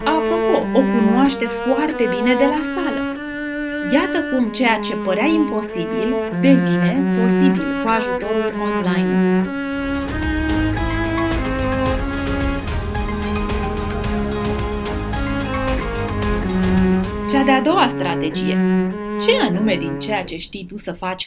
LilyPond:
\new Staff \with { instrumentName = "cello" } { \time 4/4 \tempo 4 = 95 a4 g4 ais4 b4 | cis'4 d'2 gis4~ | gis4 a4 f4 fis4 | cis'8 b8 a8 gis8 fis4 cis'4 |
dis'4 e'4 c'4 cis'4 | gis1 | cis'8 c'8 ais8 gis8 fis4 gis4 | cis4 fis4 gis4 cis4 | }